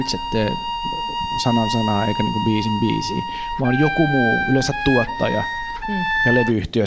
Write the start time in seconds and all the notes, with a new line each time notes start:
0.00 A#5
3.63 G5
4.71 G#5
5.07 A#5
5.81 A5